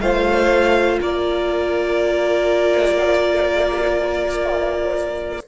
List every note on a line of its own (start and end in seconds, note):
0.00 0.98 A3
0.00 5.40 F4
0.00 0.99 C5
0.00 0.98 F5
0.99 5.40 A#3
0.99 5.40 A#4
0.99 5.40 D5